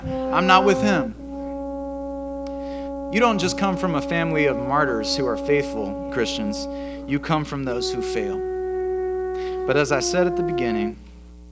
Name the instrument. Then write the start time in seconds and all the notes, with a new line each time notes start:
horn
0.00 C4
1.16 C#4
7.65 F#4
9.87 F4